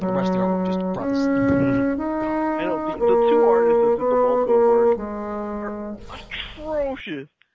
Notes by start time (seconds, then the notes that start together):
0.00 F#3
0.98 C#4
1.97 D#4
2.99 A#3
3.97 B3
4.46 A#3
4.96 G#3